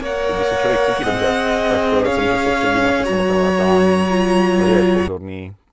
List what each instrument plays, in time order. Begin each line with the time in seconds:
0.00 cello A#3, viola A#4, violin C#5 F#5
1.03 cello C4, viola G#4, violin D#5
2.04 cello C#4, violin C#5 F5
3.04 cello F#3, viola F#4, violin A#5
4.09 viola F4